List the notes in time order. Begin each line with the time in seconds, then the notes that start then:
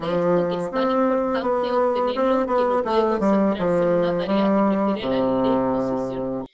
0.00 F3
0.71 C4
1.42 B3
2.15 C4
2.46 B3
2.84 A3
3.19 G3
3.58 F3
4.26 G3
5.01 C3